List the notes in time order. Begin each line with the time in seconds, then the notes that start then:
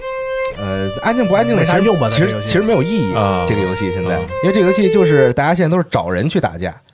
0.00 C5
0.56 D5
2.68 A#4
4.28 C5
4.81 A4